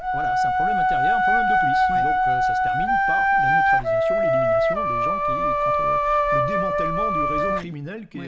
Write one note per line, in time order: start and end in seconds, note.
0.00 2.85 F#5
2.85 3.81 G5
3.83 4.74 E5
4.74 7.60 D5